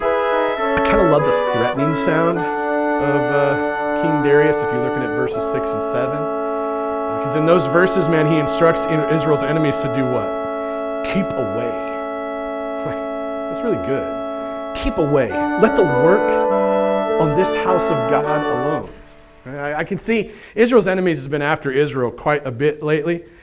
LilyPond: <<
  \new Staff \with { instrumentName = "clarinet" } { \time 4/4 \tempo 4 = 102 e''2 d''4 e''4 | fis''1~ | fis''4 e''2.~ | e''1~ |
e''1~ | e''1~ | e''2 fis''2 | e''4. d''8 e''4 d''4 | }
  \new Staff \with { instrumentName = "horn" } { \time 4/4 b'4 cis''4 b'4 a'4~ | a'1~ | a'1~ | a'1~ |
a'1~ | a'1~ | a'2. b'4~ | b'4 a'2. | }
  \new Staff \with { instrumentName = "trombone" } { \time 4/4 gis'4 a'4 gis'8 fis'8 e'4 | d'1~ | d'4 cis'2.~ | cis'1~ |
cis'1~ | cis'1~ | cis'2 d'2~ | d'2 cis'4 fis'4 | }
  \new Staff \with { instrumentName = "bassoon" } { \time 4/4 e'8 dis'8 cis'4 b4 cis'4 | d'2 d2~ | d4 a2.~ | a1~ |
a1~ | a1~ | a2 d'8 cis'8 b8 a8 | g4 a2 d4 | }
>>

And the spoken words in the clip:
I kind of love the threatening sound of uh, King Darius, if you're looking at verses 6 and 7. Because uh, in those verses, man, he instructs Israel's enemies to do what? Keep away. That's really good. Keep away. Let the work on this house of God alone. Right? I, I can see Israel's enemies has been after Israel quite a bit lately.